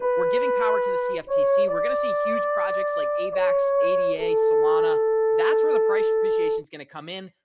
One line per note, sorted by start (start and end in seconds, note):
0.00 1.23 B4
1.27 1.67 C#5
1.67 3.33 D5
3.33 4.16 C#5
4.18 6.64 A4